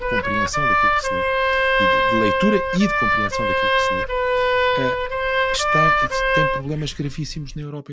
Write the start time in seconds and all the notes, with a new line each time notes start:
0.00 B4
0.22 C#5
0.52 D5
1.02 C5
2.79 D5
3.30 C5
4.08 B4
5.10 C5
5.57 D5
6.10 C5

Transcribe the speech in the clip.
de compreensão daquilo que se lê, e de, de leitura e de compreensão daquilo que se lê, uh, está, tem problemas gravíssimos na Europa